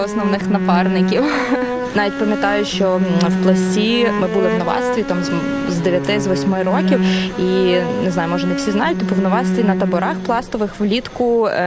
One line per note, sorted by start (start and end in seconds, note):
0.00 0.38 G#3
0.40 1.16 F#3
1.16 1.92 B3
1.92 2.69 C#4
2.72 3.87 F#3
3.87 4.24 G#3
4.24 4.60 A3
4.60 4.99 B3
5.00 5.76 C#4
5.76 6.51 C#3
6.51 7.28 F#3
7.31 8.08 B3
8.08 8.83 C#4
8.83 10.36 F#3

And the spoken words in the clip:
основних напарників. Навіть пам'ятаю, що в пласі ми були в новацтві там з 9 з 8 років, і не знаю, може не всі знають. Типу в новацтві на таборах пластових влітку